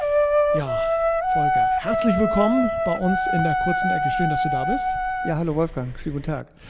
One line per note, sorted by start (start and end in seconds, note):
0.00 0.59 D5
0.66 1.20 E5
1.20 1.80 F#5
1.82 3.00 E5
3.00 5.38 F#5